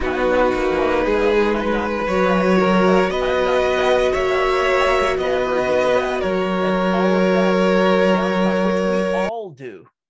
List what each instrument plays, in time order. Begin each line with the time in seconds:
0.00 cello B3, viola D#4, violin F#4 B4
0.53 cello A#3
1.04 cello G#3, violin G#4
1.56 violin B4
2.06 cello F#3, viola F#4, violin C#5
2.58 violin A#4
3.09 cello B3, violin B4 D#5
4.12 cello A#3, violin C#5 E5
5.17 cello B3, violin B4 D#5
6.20 cello F#3, violin A#4 C#5